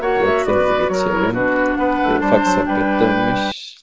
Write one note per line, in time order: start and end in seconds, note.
0.00 0.44 A#3
0.00 1.11 F#4
0.00 0.45 C#5
0.00 0.24 F#5
0.25 0.45 E5
0.45 0.88 B3
0.45 0.91 B4
0.45 0.88 D5
0.88 1.32 F#3
0.88 1.33 A#4
0.88 1.32 C#5
1.11 1.33 E4
1.32 1.76 B2
1.32 3.52 D4
1.32 1.77 F#4
1.32 1.75 B4
1.75 2.00 B3
1.75 2.20 B4
1.75 2.19 F#5
2.03 2.21 A3
2.19 2.43 G3
2.19 2.64 C5
2.19 2.63 A5
2.44 2.66 F#3
2.65 3.52 G3
2.65 3.52 B4
2.65 3.52 G5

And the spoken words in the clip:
Yoksa hızlı geçiyorum. Bir ufak sohbet dönmüş.